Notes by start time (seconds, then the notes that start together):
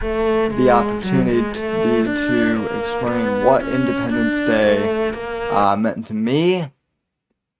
0.01 A3
0.50 G#3
1.03 F#3
1.31 G#3
1.55 A3
2.05 D4
2.56 A#3
3.08 B3
3.60 C#4
4.09 D4
4.62 A3
5.13 A#3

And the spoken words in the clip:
the opportunity to explain what Independence Day uh, meant to me.